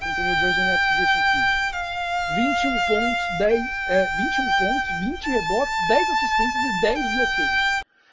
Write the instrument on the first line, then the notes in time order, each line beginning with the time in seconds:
violin
0.00 G5
1.72 F5
3.49 G5
5.22 A5
6.95 G5